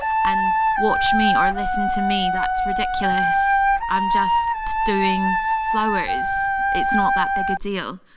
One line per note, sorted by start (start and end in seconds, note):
0.00 0.76 A5
0.76 1.52 G5
1.53 3.02 F#5
3.02 3.78 G5
3.79 4.53 A#5
4.53 6.05 A5
6.06 7.57 G5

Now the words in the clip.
and watch me or listen to me? That's ridiculous. I'm just doing flowers. It's not that big a deal.